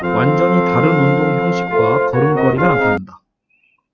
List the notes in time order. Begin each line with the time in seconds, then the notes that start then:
0.00 F3 C4 A4 F5
1.70 A3 F4 C5
2.12 A#3 F#4 A#4 C#5
2.34 C4 D#5
2.56 C#4 F4 G#4 F5
2.78 C4 D#4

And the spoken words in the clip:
완전히 다른 운동 형식과 걸음걸이가 나타난다.